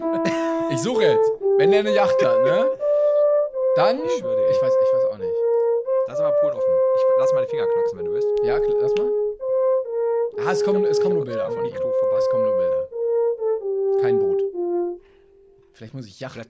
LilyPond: \new Staff \with { instrumentName = "horn" } { \time 4/4 \tempo 4 = 128 e'2 a'4 g'4 | c''2 d''4. c''8~ | c''8 b'8 c''2 ais'4~ | ais'8 c''8 d''4 c''2 |
ais'4 gis'2. | c''4 ais'4 gis'2 | cis''8 ais'8 c''2~ c''8 ais'8~ | ais'8 a'8 g'2 f'4 | }